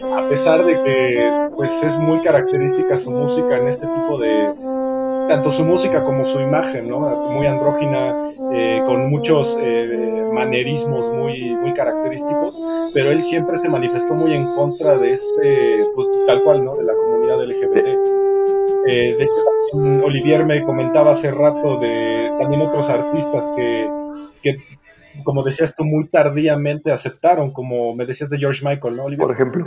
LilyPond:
\new Staff \with { instrumentName = "horn" } { \time 4/4 \tempo 4 = 79 c'4. d'8 e'4 fis'4 | b4 e'8 d'8 c'2~ | c'4 d'2 c'4 | ais4 a4 ais4 f'8 dis'8 |
d'8 e'8 f'2~ f'8 g'8 | gis'4 g'4 a'4 g'4~ | g'4 a'4 g'8 f'8 e'4 | d'1 | }